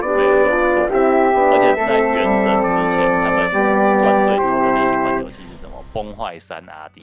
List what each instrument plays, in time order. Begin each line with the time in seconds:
0.00 bassoon B3, flute D4, horn G4, trumpet D5
0.48 horn F4
0.88 bassoon C4, horn E4, flute G4, trumpet E5
1.33 bassoon B3, horn D4
1.76 bassoon A3, horn C4, flute A4
2.23 bassoon G3
2.62 bassoon F3, trumpet D5
3.51 bassoon G3, horn B3, flute G4
4.37 bassoon C3, horn E4, trumpet C5